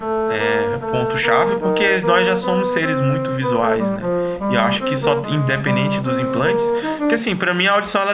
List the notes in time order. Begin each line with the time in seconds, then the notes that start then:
0.00 A3
0.38 A#3
0.80 A3
1.22 A#3
1.59 D#3
2.01 A#3
2.41 B3
2.81 C4
3.41 B3
3.60 A3
3.78 G3
4.01 F3
4.39 G3
4.79 C4
5.01 A#3
5.22 G#3
5.64 G3
6.03 C4
6.41 A#3
6.82 D#4
6.98 D4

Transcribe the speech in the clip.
é, ponto chave, porque nós já somos seres muito visuais, né? E eu acho que só independente dos implantes, porque assim, para mim a audição ela